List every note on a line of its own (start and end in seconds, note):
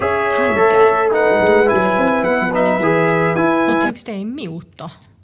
0.00 0.53 C#4
0.00 0.56 G#4
0.00 1.12 C#5
0.00 1.12 E5
0.55 1.39 A3
0.55 1.11 A4
1.11 1.65 D#4
1.11 3.90 B4
1.11 1.68 F#5
1.41 1.69 G#3
1.65 2.49 E4
1.65 2.24 G#5
1.72 1.97 F#3
1.97 2.24 C4
2.24 2.79 B3
2.24 2.52 F#5
2.52 2.80 D#4
2.52 3.35 E5
2.79 3.35 E3
2.79 3.36 G#4
3.35 3.90 E4
3.35 3.90 G#5